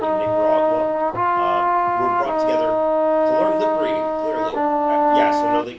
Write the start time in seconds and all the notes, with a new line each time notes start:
0.00 D#4
1.15 F4
2.26 D#4
4.54 D4